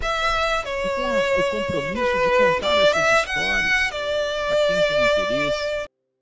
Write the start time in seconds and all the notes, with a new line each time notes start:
0.01 E5
0.64 C#5
1.94 B4
2.62 D5
2.93 E5
3.25 F#5
3.91 D5